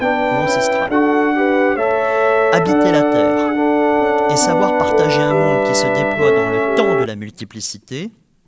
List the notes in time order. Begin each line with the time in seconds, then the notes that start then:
0.00 B3 D4 B4 G5
0.44 C#4 E4
0.88 D4 F#4 A4 F#5
1.35 G4 B4
1.74 A3 A4 C#5 E5
2.66 D4 D5 F#5
3.54 D4 A4
3.98 C#4
4.40 B3 B4
4.89 A3
5.29 G3 E5
6.16 A3 C#4 A4
6.65 G4